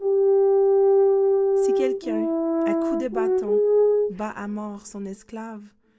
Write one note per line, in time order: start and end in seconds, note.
0.00 2.02 G4
2.02 3.06 E4
3.12 3.44 F#4
3.44 4.13 G#4